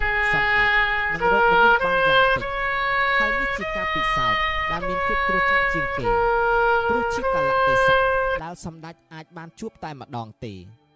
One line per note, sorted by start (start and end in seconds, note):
0.00 1.18 G#4
1.20 1.79 A#4
1.79 2.39 C5
2.40 3.60 C#5
3.60 4.80 D#5
4.80 6.00 C#5
6.03 7.22 A#4
7.22 8.39 C5